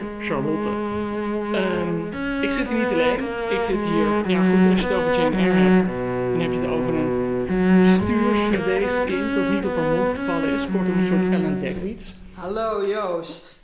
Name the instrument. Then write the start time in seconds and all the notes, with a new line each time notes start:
cello
0.00 G#3
2.12 C#4
2.65 B3
3.19 A#3
3.72 G#3
4.24 F#3
4.82 B3
5.32 F#3
5.86 B2
7.48 F#3
7.99 G#3
8.56 A#3
8.81 B3
9.09 C#4
9.63 B3
10.16 C#4
10.68 F#3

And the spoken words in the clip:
Charlotte. Um, ik zit hier niet alleen. Ik zit hier, ja goed, als je het over Jane Eyre hebt, dan heb je het over een stuursverwees kind dat niet op haar mond gevallen is. Kortom, een soort Ellen Dekwits. Hallo Joost.